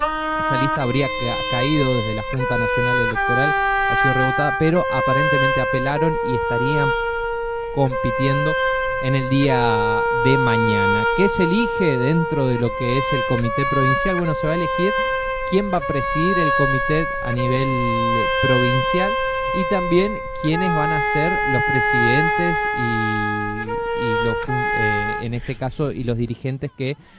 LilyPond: \new Staff \with { instrumentName = "oboe" } { \time 4/4 \tempo 4 = 76 dis'4 c''2 b'4 | g'2 c''4. ais'8~ | ais'2 c''2 | ais'1 |
c''4 cis''4 c''2 | cis''2 c''2~ | c''2 gis'2~ | gis'2 ais'4 gis'4 | }